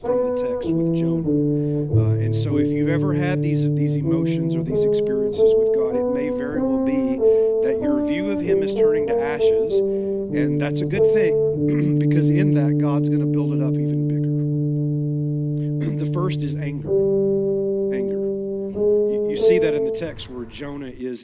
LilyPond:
\new Staff \with { instrumentName = "tuba" } { \time 4/4 \tempo 4 = 96 b4 e4 d4 a,4 | d2~ d8 e4 gis8~ | gis8 a4 b4 c'4 a8~ | a8 d'4 g8 a8 ais8 a8 g8~ |
g8 d4 a4 d4.~ | d1~ | d2. g4~ | g2 gis4 a4 | }